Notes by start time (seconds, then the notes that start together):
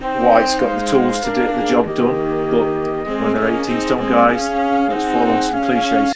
0.00 C4 D#4 C5 G5
0.59 G#3 F5
1.22 A#3 D4 A#4
1.55 G#4
1.85 D#3 A#3 G4 D#5
3.05 G#3 C4 G#4
3.39 A#3 C#4
3.67 C4 D#4
3.96 G#3 C4
4.30 C#4 F5
4.90 C4 D#4 F#5
5.52 C#4 F5